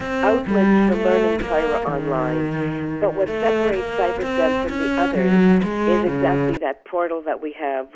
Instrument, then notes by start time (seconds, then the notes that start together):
cello
0.00 C4
0.47 G3
0.92 A3
1.41 A#3
1.87 D#3
3.26 A3
3.74 A#3
4.21 C4
4.69 C#4
5.14 F#3
5.63 G#3
6.06 C#3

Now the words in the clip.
outlets for learning Torah online. But what separates CyberSem from the others is exactly that portal that we have.